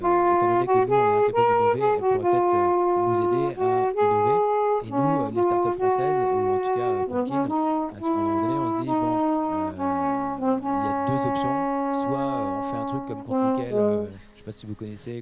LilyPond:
\new Staff \with { instrumentName = "saxophone" } { \time 4/4 \tempo 4 = 136 f'4. fis'8 gis'4 ais'4 | gis'8 fis'8 f'2. | fis'4 gis'2 cis'4 | f'4 fis'2. |
b8 cis'8 dis'4 e'2 | dis'2 cis'4. c'8 | cis'1~ | cis'2 c'4 gis4 | }